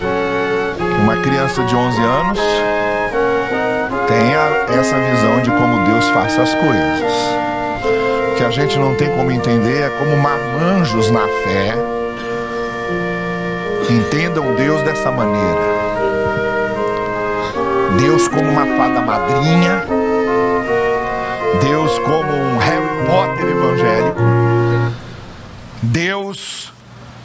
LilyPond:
<<
  \new Staff \with { instrumentName = "trumpet" } { \time 4/4 \tempo 4 = 77 fis''4 gis''4 ais''4 gis''4 | fis''4 f''4 dis''4 f''4 | g''4 f''2. | d''2 c''4 d''4~ |
d''2~ d''8 dis''4 c''8~ | c''8 ais'4 c''4 cis''4 dis''8~ | dis''8 f''4 dis''2~ dis''8 | cis''4 c''2 ais'4 | }
  \new Staff \with { instrumentName = "viola" } { \time 4/4 a'4 cis''2 c''4 | ais'4 gis'8 ais'8 c''4 ais'4~ | ais'2 c''8 ais'8 a'4 | ais'2 c''4 ais'4~ |
ais'2.~ ais'8 gis'8~ | gis'8 ais'4. gis'8 g'8 f'8 dis'8~ | dis'8 gis'8 ais'8 a'4 ais'8 c''4~ | c''8 ais'4. a'4 f'4 | }
  \new Staff \with { instrumentName = "trombone" } { \time 4/4 cis'4 gis'4 fis'8 f'8 dis'4 | cis'8 dis'8 f'8. fis'16 gis'4 f'4 | dis'4 d'4 c'4 f'4~ | f'1~ |
f'2~ f'8 dis'4.~ | dis'2~ dis'8 cis'4 gis'8 | fis'8 f'8 cis'8 dis'8 f'8 fis'4 f'8~ | f'8 fis'4 dis'8 c'8 f'16 dis'16 cis'4 | }
  \new Staff \with { instrumentName = "tuba" } { \time 4/4 fis4 f4 fis4 gis4 | ais8 c'8 cis'4 c'4 d'4 | dis'4 ais4 a4 g8 f8 | ais2 a4 ais4~ |
ais8 f4 gis4 g4 gis8~ | gis8 g4 gis4 ais4 c'8~ | c'8 cis'4 c'4 ais4 a8 | ais8 fis8 dis8 c8 f4 ais,4 | }
>>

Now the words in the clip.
que uma criança de 11 anos tenha essa visão de como Deus faça as coisas. O que a gente não tem como entender é como marmanjos na fé Entendam Deus dessa maneira. Deus como uma fada madrinha, Deus como um Harry Potter evangélico, Deus